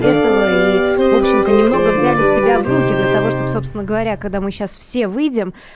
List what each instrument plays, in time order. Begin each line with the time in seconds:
0.00 tuba D4, horn A4, violin D5, oboe F5
0.27 tuba C4
0.50 tuba B3, horn G4
0.96 tuba C4, violin C5, oboe D#5
1.21 violin B4, oboe D5
1.45 tuba A3, violin C5, oboe D#5
1.69 tuba F3, horn G#4, oboe D5
1.94 tuba D3, horn F4
2.15 tuba G3, horn D4, violin B4
2.42 horn G4
2.53 horn F4
2.64 tuba C3, horn D#4, violin G4, oboe C5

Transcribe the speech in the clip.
этого, и, в общем-то, немного взяли себя в руки для того, чтобы, собственно говоря, когда мы сейчас все выйдем,